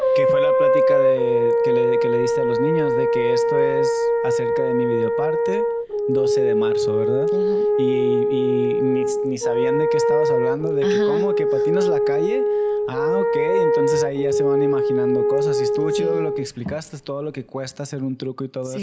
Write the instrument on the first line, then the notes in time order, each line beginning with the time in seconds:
horn
0.00 C5
1.17 A#4
5.89 G#4
9.41 A#4
10.59 G#4
12.93 A#4
14.14 G#4